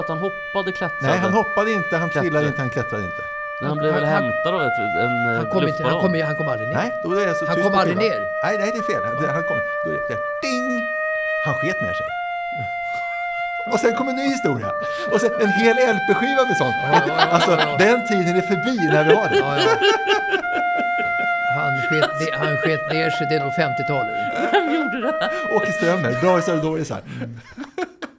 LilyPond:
\new Staff \with { instrumentName = "trumpet" } { \time 4/4 \tempo 4 = 72 d''1~ | d''8 dis''4 f''4 dis''4.~ | dis''8 d''4 dis''4 d''4.~ | d''8 dis''2 f''4.~ |
f''4. d''4 g''4.~ | g''8 f''2 g''4.~ | g''8 f''2 dis''4 f''8~ | f''2 dis''2 | }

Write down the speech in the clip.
Att han hoppade, klättrade? Nej, han hoppade inte, han Klättrade. trillade inte, han klättrade inte. Men han blev Han- väl han- hämtad av ett, en eh, Han kom, inte, han, kom, han kom aldrig ner. Nej, då är det så Han tyst kom aldrig ner. Nej, nej, det är fel. Det- Han kom, då är det, det ding! Han sket ner sig. Och sen kommer en ny historia. Och sen en hel LP-skiva med sånt. Alltså, den tiden är förbi när vi har det. Ja, ja. Han sket, ner, han sket ner sig, det är nog 50-talet. Vem gjorde det? Åke Strömmer, Braisar och dålisar.